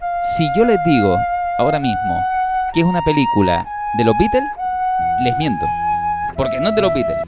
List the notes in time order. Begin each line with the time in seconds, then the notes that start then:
0.00 F5
1.80 F#5
2.72 A#5
3.64 G#5
4.56 F#5
5.41 G#5
6.35 E5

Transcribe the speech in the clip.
Si yo les digo ahora mismo que es una película de los Beatles, les miento. Porque no es de los Beatles.